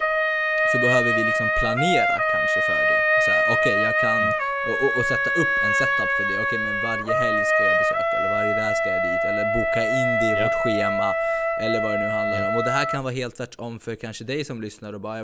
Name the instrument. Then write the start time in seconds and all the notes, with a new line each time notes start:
trumpet
0.00 D#5
1.76 F5
2.18 D#5
4.39 C#5
7.07 D#5
7.93 E5